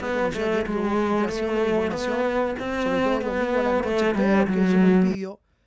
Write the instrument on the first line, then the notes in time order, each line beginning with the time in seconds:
cello
0.00 B3
0.33 A3
0.66 G#3
1.28 A3
1.91 B3
2.59 C4
3.21 B3
3.83 A3
4.14 G3
4.47 F#3